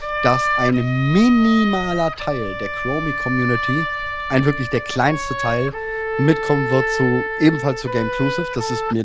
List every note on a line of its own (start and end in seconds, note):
0.00 0.71 D5
0.73 2.16 D#5
2.18 4.99 D5
4.99 5.70 C#5
5.72 7.85 A4
7.85 8.56 B4
8.58 8.94 A4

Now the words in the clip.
dass ein minimaler Teil der Chromie-Community, ein wirklich der kleinste Teil, mitkommen wird zu ebenfalls zu Game Inclusive. Das ist mir